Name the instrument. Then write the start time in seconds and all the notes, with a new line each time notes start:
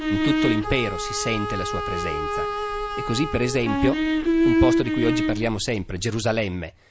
viola
0.00 D#4
0.63 G#4
3.65 C#4
3.92 D#4
4.25 E4
4.84 D#4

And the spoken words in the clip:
In tutto l'impero si sente la sua presenza. E così, per esempio, un posto di cui oggi parliamo sempre, Gerusalemme,